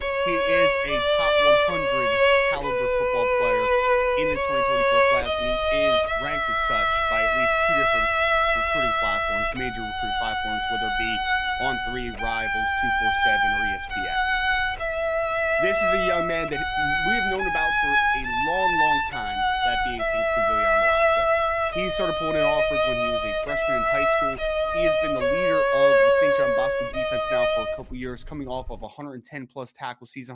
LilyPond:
\new Staff \with { instrumentName = "violin" } { \time 4/4 \tempo 4 = 69 cis''4 d''4 cis''4 b'4~ | b'4 cis''4 dis''4 e''4~ | e''2. fis''4~ | fis''2 g''2 |
fis''4 e''2 fis''4 | gis''4 a''4 fis''4 e''4~ | e''4 dis''2 e''4 | dis''4 cis''2 dis''4 | }